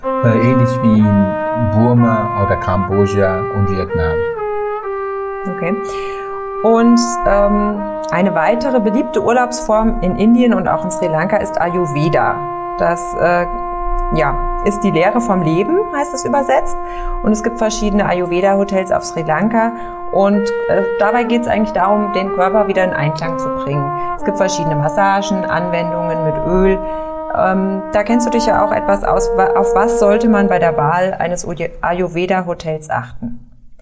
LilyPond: \new Staff \with { instrumentName = "trombone" } { \time 4/4 \tempo 4 = 62 c'4 dis'4 f'4 g'4 | ais'8 gis'8 g'2 f'4 | dis'2 f'4 dis'4 | f'1~ |
f'1~ | f'4 ais'4 dis'8 f'8 g'8 dis'8 | c'8 f'8 d'4 dis'2~ | dis'4 d'4 ais2 | }